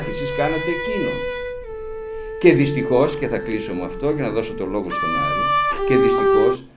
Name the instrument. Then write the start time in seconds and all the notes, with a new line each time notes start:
viola
0.00 B4
1.64 A4
4.90 D5
5.76 G4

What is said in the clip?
και εσείς κάνατε εκείνο. Και δυστυχώς, και θα κλείσω με αυτό για να δώσω το λόγο στον Άρη, και δυστυχώς